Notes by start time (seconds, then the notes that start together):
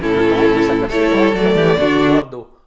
0.00 A2 C#4 E4 A4
0.88 A3 E4 A4 C#5
1.13 G3
1.34 F#3 A3 D5
1.55 E3 G4
1.78 D3 D4 F#4